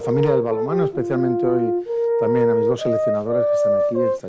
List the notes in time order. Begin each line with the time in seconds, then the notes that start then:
0.00 A#4
0.48 A4
0.68 G4
0.93 F4
1.85 A#4
2.78 D#5
3.26 D5
3.94 C5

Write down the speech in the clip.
familia del balomano, especialmente hoy también a mis dos seleccionadores que están aquí, está